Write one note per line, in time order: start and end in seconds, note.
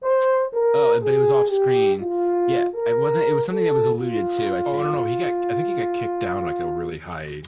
0.01 0.51 C5
0.52 1.01 A#4
1.01 1.48 G#4
1.48 1.98 G4
2.00 2.73 F4
2.73 3.48 A#4
3.50 3.98 A4
3.98 6.98 F4